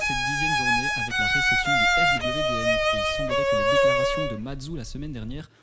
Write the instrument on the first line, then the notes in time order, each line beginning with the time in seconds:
violin
0.00 G#5
1.10 F#5
1.64 F5
2.20 D#5
3.29 C#5